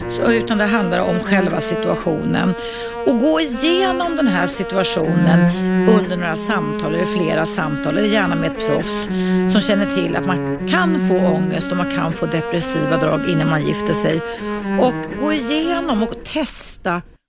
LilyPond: \new Staff \with { instrumentName = "cello" } { \time 4/4 \tempo 4 = 119 ais,4 ais4 a8 g8 a4 | ais2. c'4 | cis'4 ais4 f4 fis4 | gis2. cis'4~ |
cis'4 a8 gis8 fis4 cis'4 | cis4 fis2 cis'4 | ais4 c'4 cis'4 gis4 | ais8 gis8 g8 dis8 gis8 ais8 cis'8 ais8 | }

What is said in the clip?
utan det handlar om själva situationen. Och gå igenom den här situationen under några samtal eller flera samtal, eller gärna med ett proffs som känner till att man kan få ångest och man kan få depressiva drag innan man gifter sig. Och gå igenom och testa